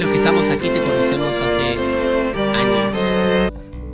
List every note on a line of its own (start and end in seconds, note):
0.00 0.59 G3
0.00 0.58 D4
0.00 0.59 G4
0.00 0.59 A#4
0.59 1.17 A3
0.59 1.17 C4
0.59 2.32 F4
0.59 1.16 C5
1.16 1.75 A#3
1.16 1.76 A#3
1.16 1.74 D5
1.75 2.33 A3
1.75 2.33 C4
1.75 2.34 C5
2.32 2.92 G3
2.32 2.91 G4
2.32 2.91 A#4
2.32 2.92 D5
2.92 3.49 F#3
2.92 3.49 A4
2.92 3.49 C5
2.92 3.49 D#5